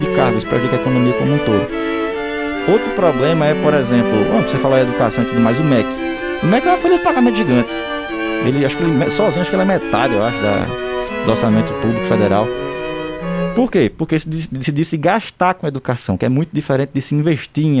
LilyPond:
<<
  \new Staff \with { instrumentName = "violin" } { \time 4/4 \tempo 4 = 141 cis''4 e''4 cis''4 d''4 | e''4 f''2 e''4 | d''1 | e''2 g''2 |
a''2 g''2 | fis''2. gis''4 | fis''4 dis''4 e''8 dis''8 cis''4~ | cis''4 dis''2 cis''4 | }
  \new Staff \with { instrumentName = "violin" } { \time 4/4 a'4 b'4. a'4 gis'8 | a'2 g'2 | a'4 g'4. fis'8 g'4~ | g'2 c''2~ |
c''4 d''8 cis''8 d''4 cis''4 | a'2.~ a'8 b'8 | cis''4 b'2. | ais'4 b'2~ b'8. gis'16 | }
  \new Staff \with { instrumentName = "viola" } { \time 4/4 fis'4 e'2 d'4 | e'4 d'2 c'4~ | c'4 b4 c'4 d'4 | c'2 e'8 f'8 g'8 e'8 |
f'2 e'8 d'8 e'4 | d'2. e'4 | cis'4 fis'4 b4 gis'4 | fis'2. gis'4 | }
  \new Staff \with { instrumentName = "cello" } { \time 4/4 fis4 gis4 a4 b4 | cis'4 d'4 b4 c'4 | fis4 g4 a4 b4 | c'2~ c'8 d'8 e'8 c'8 |
f'4 ais2 a4 | d2 d'4 cis'4 | ais4 b4 gis4 e8 cis8 | fis4 b,8 cis8 dis4 f4 | }
>>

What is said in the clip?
de cargo, isso prejudica a economia como um todo. Outro problema é, por exemplo, você fala em educação e tudo mais, o MEC. O MEC é uma folha de pagamento gigante. Ele, acho que ele, sozinho, acho que ele é metade, eu acho, da, do orçamento público federal. Por quê? Porque se decidiu se gastar com educação, que é muito diferente de se investir em